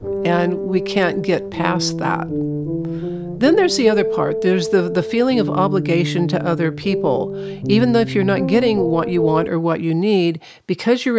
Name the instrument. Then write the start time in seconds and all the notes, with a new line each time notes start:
tuba
0.02 G3
1.52 E3
2.28 D3
2.65 E3
3.01 F3
3.44 G3
3.81 A3
5.31 D3
6.85 G3
7.62 C3
8.34 C4
8.75 A#3
9.15 A3